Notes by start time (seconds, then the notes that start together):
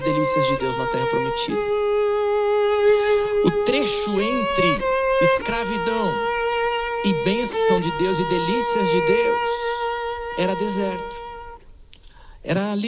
0.00 C5
0.59 A#4
1.48 G#4
4.19 C#5
4.79 C5
5.41 A#4
7.52 A4
7.81 A#4